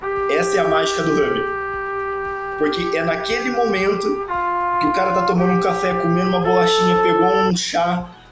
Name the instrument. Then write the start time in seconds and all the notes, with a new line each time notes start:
trombone
0.01 G4
4.28 F4
5.38 G4
6.44 A4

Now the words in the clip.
essa é a mágica do hub. Porque é naquele momento que o cara tá tomando um café, comendo uma bolachinha, pegou um chá,